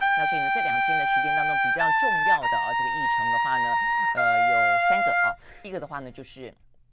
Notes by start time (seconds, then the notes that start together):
0.00 G5
1.78 A5
2.42 A#5
4.16 F5